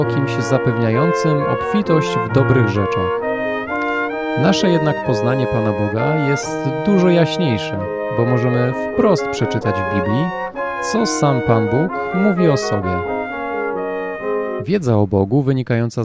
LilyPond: <<
  \new Staff \with { instrumentName = "trumpet" } { \time 4/4 \tempo 4 = 131 ais'2 c''4 cis''4 | c''4 ais'4 cis''4 dis''4 | f''4 g''4 ais''4 gis''4~ | gis''4 f''4 g''2~ |
g''4 dis''2. | f''8 fis''8 gis''4 ais''4 gis''4 | fis''2 f''4 dis''4 | f''2 dis''2 | }
  \new Staff \with { instrumentName = "horn" } { \time 4/4 f'2 c''4. ais'8 | a'4 f'4 ais'4. gis'8 | ais'2. c''4~ | c''4 ais'2.~ |
ais'4 c''4. cis''8 gis'4~ | gis'4 cis''4. c''8 cis''8 b'8 | ais'2 gis'8 ais'8 c''8 ais'8 | gis'4 ais'2 gis'8 fis'8 | }
  \new Staff \with { instrumentName = "trombone" } { \time 4/4 cis'2 f'4. fis'8 | c'8 f'8 cis'4 f'4 dis'4 | f'4 dis'2.~ | dis'4 d'4 dis'2~ |
dis'2 gis'4 dis'8 c'8 | cis'8 dis'8 f'4 fis'4 f'4~ | f'8 dis'8 cis'8 dis'8 f'8 g'8 gis'8 fis'8 | f'8 dis'8 cis'2 c'4 | }
  \new Staff \with { instrumentName = "tuba" } { \time 4/4 ais,4 ais4 a4 ais4 | f4 ais,4 ais4 c'4 | d'4 dis'4 g4 gis4~ | gis4 ais4 dis2~ |
dis4 gis4. ais8 c'8 gis8 | cis'8 c'8 ais8 gis8 fis4 cis'4 | dis'4 ais8 c'8 cis'4 gis4 | cis'8 c'8 ais8 gis8 fis4 gis4 | }
>>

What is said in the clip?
o kimś zapewniającym obfitość w dobrych rzeczach. Nasze jednak poznanie Pana Boga jest dużo jaśniejsze, bo możemy wprost przeczytać w Biblii, co sam Pan Bóg mówi o sobie. Wiedza o Bogu wynikająca